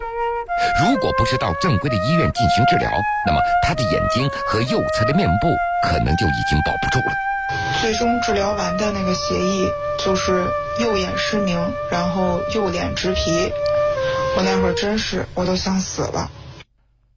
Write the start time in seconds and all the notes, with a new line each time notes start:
0.00 A#4
0.47 F5
0.94 C5
1.37 C#5
1.85 D#5
2.35 F5
2.81 G#5
3.25 F5
3.74 D#5
4.18 C#5
4.66 D#5
5.12 F5
6.05 G5
7.91 F5
8.37 D#5
8.81 D5
13.01 D#5
13.49 D5
13.94 C5
14.41 A#4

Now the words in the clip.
如果不是到正规的医院进行治疗，那么他的眼睛和右侧的面部可能就已经保不住了。最终治疗完的那个协议就是右眼失明，然后右脸植皮。我那会儿真是我都想死了。